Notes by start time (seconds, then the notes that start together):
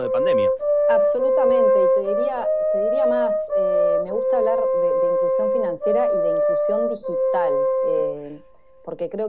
0.00 C5
0.59 D5
1.17 C5
2.04 D5
2.35 D#5
3.48 D5
4.07 C5
5.80 D5
7.02 C5